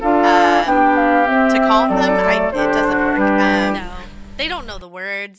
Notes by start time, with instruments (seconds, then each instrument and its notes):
0.00 bassoon D4, clarinet F4, oboe A4, flute F5
0.64 bassoon B3, clarinet D4, oboe G4, flute G5
0.96 flute F5
1.25 clarinet C4, bassoon C4, flute E5
1.88 bassoon F#3, oboe A4, flute D5
2.21 clarinet A3
2.51 bassoon D3, clarinet D4, oboe G4, flute C5
2.87 oboe F#4
3.14 bassoon G3, oboe G4, flute B4